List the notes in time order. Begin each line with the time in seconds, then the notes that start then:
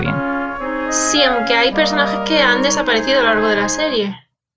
0.00 C#3 C#4 F4 C#5
0.58 C4 D#4 G#4
0.86 D#5
1.14 C#4 F5
1.70 G3 A#3 A#4 D#5
2.29 D#4 C#5
2.84 G#3 G#4 C5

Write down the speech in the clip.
bien. Sí, aunque hay personajes que han desaparecido a lo largo de la serie.